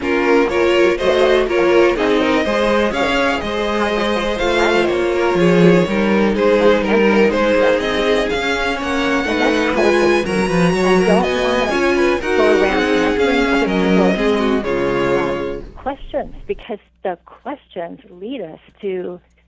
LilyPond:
<<
  \new Staff \with { instrumentName = "violin" } { \time 4/4 \tempo 4 = 123 ais'4 cis''4 dis''4 cis''4 | dis''2 f''4 dis''4~ | dis''4 f''4 cis''2~ | cis''4 c''4 ais'4 c''4 |
dis''4 f''4 fis''2 | gis''4 ais''2 gis''4~ | gis''4 fis''2 f''4 | dis''2 cis''2 | }
  \new Staff \with { instrumentName = "violin" } { \time 4/4 f'4 ais'4 c''4 ais'4 | gis'8 ais'8 c''4 cis''4 c''4~ | c''2~ c''8 ais'8 gis'4 | ais'4 gis'4 ais'4 gis'4~ |
gis'2 cis''4 b'4~ | b'4 ais'8 b'8 cis''8 ais'8 dis''4 | cis''8 b'8 ais'4 gis'2 | ais'4 gis'8 fis'8 f'2 | }
  \new Staff \with { instrumentName = "viola" } { \time 4/4 cis'4 f'4 fis'4 f'4 | dis'4 gis'2.~ | gis'4 f'2. | dis'1~ |
dis'4 cis'2 dis'4 | f'4 fis'2. | f'4 fis'4 dis'4 cis'4~ | cis'4 c'4 gis2 | }
  \new Staff \with { instrumentName = "cello" } { \time 4/4 ais2 a4 ais4 | c'4 gis4 cis'4 gis4~ | gis4 a4 ais4 f4 | g4 gis4 g4 gis8 ais8 |
c'4 cis'4 ais4 a4 | gis4 fis8 f8 fis4 b4 | cis'4 dis'4 c'4 cis'4 | fis4 gis4 cis2 | }
>>